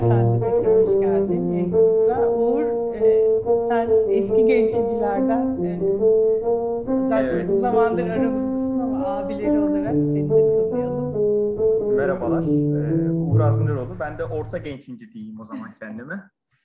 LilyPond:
\new Staff \with { instrumentName = "tuba" } { \time 4/4 \tempo 4 = 140 ais,4 ais8 a8 g4 f4 | a4 ais2 a4 | ais4 a8 g8 a4 ais4 | c'4 f8 g8 a4 ais4 |
c'4 f8 g8 a8 f8 c'4~ | c'4 cis'4 d'4 d4 | a4 b4 gis4 a8 gis8 | fis8 e8 d4 e4 a,4 | }